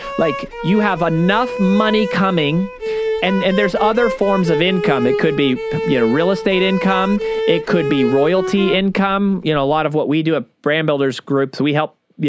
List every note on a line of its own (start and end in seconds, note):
0.00 0.46 C#5
0.51 0.95 A#4
0.95 2.79 B4
2.79 3.24 A4
3.24 3.47 B4
3.48 3.72 C5
3.76 3.95 A4
3.95 4.18 C5
4.21 4.44 B4
4.44 4.65 A4
4.65 5.55 G#4
5.55 6.47 A4
6.50 7.17 B4
7.17 7.64 A4
7.66 8.32 G#4
8.32 8.56 F#4
8.56 8.79 F4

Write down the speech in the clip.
Like you have enough money coming and and there's other forms of income. It could be you know real estate income. It could be royalty income. You know a lot of what we do at brand builders groups we help you